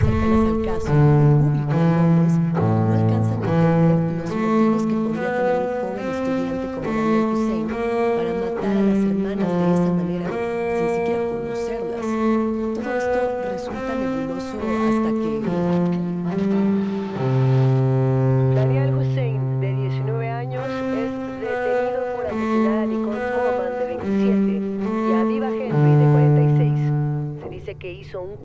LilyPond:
\new Staff \with { instrumentName = "double bass" } { \time 4/4 \tempo 4 = 70 a4 d4 e4 a,4 | e4 a4 b4 c'4 | a4 ais4 g4 f4 | ais2 a4 b4 |
c'4 a4 f4 g4 | c1 | c'4 b4 a4 b4 | g4 a4 d2 | }